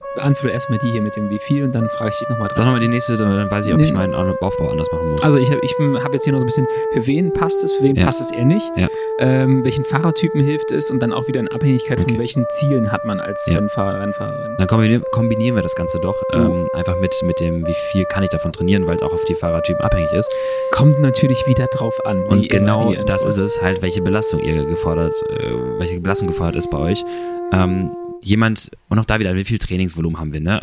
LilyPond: \new Staff \with { instrumentName = "horn" } { \time 4/4 \tempo 4 = 68 cis''2 d''2~ | d''8 c''8 b'2 a'4 | g'4 e'4 a'2~ | a'2 d''2~ |
d''4 c''2. | d''4 a'4 d''4 c''4~ | c''4. d''8 c''8 ais'8 a'4~ | a'4. g'8 f'2 | }